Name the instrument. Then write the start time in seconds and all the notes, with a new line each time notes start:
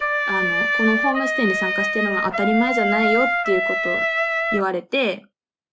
trumpet
0.00 D5
1.13 D#5
2.32 F5
3.44 E5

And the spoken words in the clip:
あの、このホームステイに参加してるのは当たり前じゃないよっていうことを言われて、